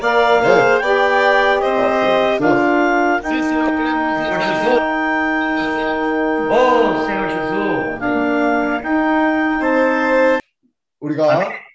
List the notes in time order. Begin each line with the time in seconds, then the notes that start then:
0.00 A#3 A#4 D5 F5
0.42 G#4 C5
0.78 B3 G4 D5 G5
1.59 C4 C5 D#5
2.37 D4 F4 A#4 F5
3.20 D#4 G5
5.60 D#3
7.99 A#3 D4 F5
8.83 D#4 G5
9.60 C4 C5 A5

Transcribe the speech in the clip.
Amém? Ó Senhor Jesus. sim, Senhor, queremos Senhor Jesus. Oh, Senhor Jesus. 우리가